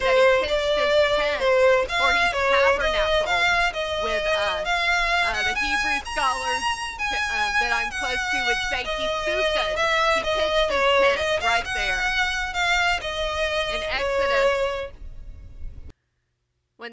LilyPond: \new Staff \with { instrumentName = "violin" } { \time 4/4 \tempo 4 = 129 c''4 d''2 c''4 | f''4 cis''4 dis''4 f''4 | dis''2 f''4. fis''8 | gis''4 ais''2 gis''4~ |
gis''4 fis''2 dis''4~ | dis''4 e''4 dis''4 cis''4 | dis''8 f''8 fis''2 f''4 | dis''2 cis''2 | }